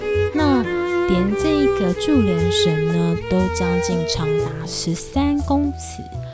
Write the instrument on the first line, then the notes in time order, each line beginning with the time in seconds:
violin
0.00 G#4
0.34 F#4
0.64 F4
1.29 G4
1.95 G#4
3.21 A#4
4.20 G#4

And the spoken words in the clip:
那连这一个柱连神呢，都将近长达十三公尺，